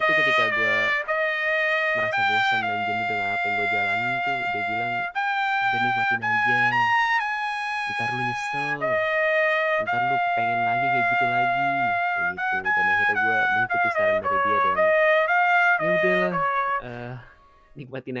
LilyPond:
\new Staff \with { instrumentName = "trumpet" } { \time 4/4 \tempo 4 = 114 dis''4 d''4 dis''2 | g''4 f''2.~ | f''4.~ f''16 g''2 gis''16~ | gis''8. ais''4 gis''2~ gis''16~ |
gis''8. dis''2 f''4~ f''16~ | f''2.~ f''8 fis''8 | gis''4 fis''4 f''8 dis''8 cis''4 | dis''4 f''4 dis''4 cis''4 | }